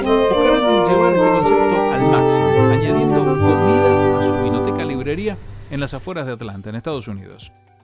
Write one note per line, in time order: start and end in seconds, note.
0.00 0.33 A3
0.00 0.28 C4
0.00 0.59 C5
0.00 0.32 D#5
0.32 0.86 A#3
0.32 0.46 D4
0.32 0.87 D5
0.46 0.59 D#4
0.59 1.13 F4
0.59 1.14 A#4
0.86 1.42 F3
0.86 1.41 C5
1.13 1.39 D#4
1.13 1.68 A4
1.39 1.98 G3
1.39 1.94 D4
1.39 1.97 A#4
1.68 2.79 G4
1.96 2.54 C3
1.96 2.52 D#4
1.96 3.09 A4
2.52 2.81 A2
2.52 2.80 C4
2.81 3.37 D3
2.81 3.08 A3
2.81 3.36 F#4
3.08 3.21 D4
3.08 5.04 G4
3.23 3.37 C4
3.36 5.04 G2
3.36 5.08 B3
3.36 5.03 D4